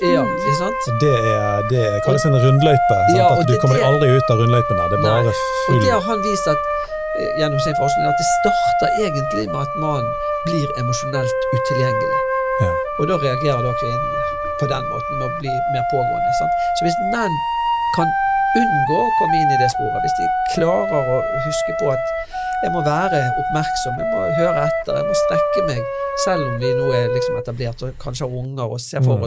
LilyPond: \new Staff \with { instrumentName = "flute" } { \time 4/4 \tempo 4 = 70 c''4 d''4 dis''4 f''4 | dis''4 d''4 c''4 d''4 | dis''4 f''4. dis''8 d''4~ | d''4 c''2 d''4~ |
d''2 f''2 | ais''4 g''4 a''8 g''8 fis''4 | e''2 fis''2 | e''4 d''4 cis''4 b'4 | }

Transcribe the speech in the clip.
Ja, ikke sant? Og det, er, det kalles en rundløype. Sant? Ja, at du det- kommer det- aldri ut av rundløypen. Det er bare full Og det har han vist at, gjennom sin forskning at det starter egentlig med at mannen blir emosjonelt utilgjengelig. ja. Og da reagerer da kvinnen på den måten med å bli mer pågående. Sant? Så hvis menn kan unngå å komme inn i det sporet, hvis de klarer å huske på at jeg må være oppmerksom, jeg må høre etter, jeg må strekke meg, selv om vi nå er liksom etablert og kanskje har unger og ser for Mm.